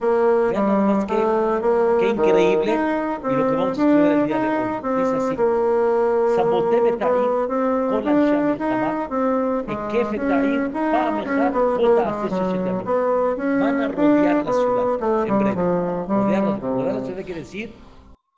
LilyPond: \new Staff \with { instrumentName = "bassoon" } { \time 4/4 \tempo 4 = 112 ais4 g4 a4 ais4 | dis4 dis'4 c'4 d'4 | dis'4 c'4 ais2~ | ais4 b4 c'4 d'4 |
dis'4 c'4 gis4 cis'4 | dis'4 cis'8 b8 ais8 gis8 fis4 | b4 cis'4 d'4 b4 | a8 g8 f4 g4 c4 | }